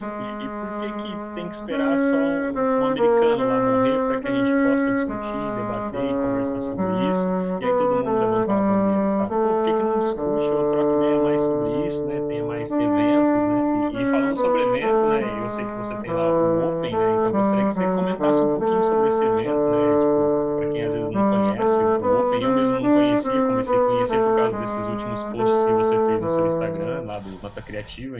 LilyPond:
\new Staff \with { instrumentName = "bassoon" } { \time 4/4 \tempo 4 = 71 gis2 cis'4 c'8 ais8 | c'4 cis'4 gis4 cis4 | fis4 b8 a8 g4 a4 | d2. d'4~ |
d'8 cis'8 b8 a8 gis4 e4 | a8 g8 fis8 d8 a4 d4~ | d4 g8 a8 b8 c'8 d'8 c'8 | b8 a8 gis4 a4 e4 | }